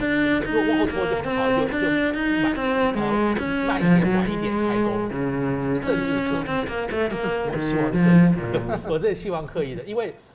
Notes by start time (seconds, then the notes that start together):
0.00 D4
0.45 D#4
0.90 A#3
1.24 C4
1.71 D4
2.14 D#4
2.55 C4
2.94 G#3
3.38 C#4
3.80 F3
4.03 F#3
4.25 G#3
5.10 C#3
5.82 C#4
6.46 C4
6.67 A#3
6.91 A3
7.10 A#3
7.54 D#3
7.92 F3
8.35 A#2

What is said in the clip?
如果往后拖就很好，就就慢呃慢一点，晚一点开工，甚至是刻意的。我希望是刻意的， 我真的希望刻意的，因为